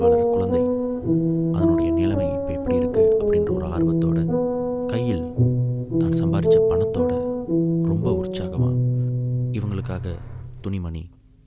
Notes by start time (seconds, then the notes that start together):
0.00 A#3
0.48 B3
1.05 E3
1.59 E4
2.13 C#4
2.66 B3
2.94 A3
3.19 G#3
3.48 F#3
3.75 E3
4.28 B3
5.37 B2
5.91 E3
6.43 A3
6.95 B3
7.48 E3
8.03 F#3
8.56 B2